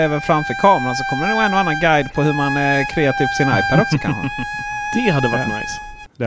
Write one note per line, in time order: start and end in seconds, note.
0.00 2.11 G5
2.14 2.90 G#5
2.90 3.95 G5
3.97 6.06 G#5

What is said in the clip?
även framför kameran så kommer det nog en och annan guide på hur man är kreativ på sin iPad också kanske. Det hade varit nice. Det